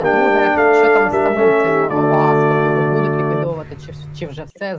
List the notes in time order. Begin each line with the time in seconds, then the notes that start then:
0.00 A#3 D4 G4 G5
0.55 A3 A4 F5
1.10 G3 A#4 E5
1.35 A3 C#4 A4
1.64 G4
1.89 D3 A3 F#4 D5